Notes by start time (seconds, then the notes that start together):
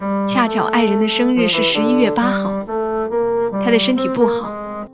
0.00 G3
0.44 A3
1.35 F3
1.51 E3
1.72 D3
2.20 G3
2.66 A3
3.09 A#3
3.51 G3
3.95 C4
4.19 A#3
4.42 G#3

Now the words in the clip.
恰巧爱人的生日是十一月八号，他的身体不好，